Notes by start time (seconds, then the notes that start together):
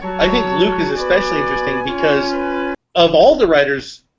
0.00 F#3 F#4 C#5 A5
0.90 D5 G#5
0.96 B3
1.84 C#4 F4 C#5
2.32 B4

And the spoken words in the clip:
I think Luke is especially interesting because of all the writers